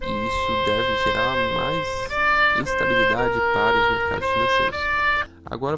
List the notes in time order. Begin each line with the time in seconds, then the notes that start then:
0.00 C5
2.09 D5
2.65 C5
3.16 A#4
4.21 C5
4.71 D5